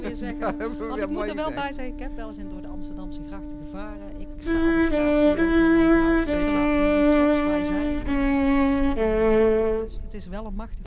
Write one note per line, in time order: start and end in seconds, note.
0.00 4.47 D4
4.47 4.91 E4
4.91 5.36 D4
5.36 6.26 E4
6.26 8.05 D4
8.06 8.95 C#4
8.95 9.85 A3